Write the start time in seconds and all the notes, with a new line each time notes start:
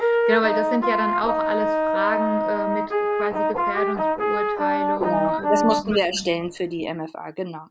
0.00 A#4
0.42 D#4
0.81 F4
1.26 D#4
2.90 G#4
3.34 D#4
3.56 F4
3.75 G4
3.97 D#4
4.19 G#4
4.58 D4
5.04 D#4
5.42 D4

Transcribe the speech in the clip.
Genau, weil das sind ja dann auch alles Fragen äh, mit quasi Gefährdungsbeurteilung. Genau. Also das mussten wir erstellen für die MFA, genau.